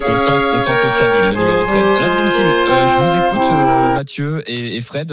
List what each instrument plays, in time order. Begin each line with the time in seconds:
0.00 bassoon C#4, clarinet G#4, oboe C#5, flute F5
0.65 bassoon A#3, clarinet A#4, flute G5
1.33 bassoon F3, clarinet G#4, oboe C5, flute G#5
1.66 bassoon G3, clarinet G4
1.99 bassoon G#3, clarinet F4
2.32 bassoon A#3
2.67 bassoon C4, flute G5
2.99 flute F5
3.30 bassoon C3, clarinet E4, flute G5
3.66 oboe A#4